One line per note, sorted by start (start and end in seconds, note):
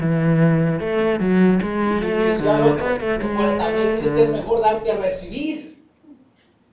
0.00 0.79 E3
0.79 1.19 A3
1.19 1.59 F#3
1.62 2.02 G#3
2.02 2.39 A3
2.39 2.79 D3
2.80 3.00 B3
3.00 3.20 A3
3.21 3.61 G#3
3.61 4.00 A3
4.00 4.41 D3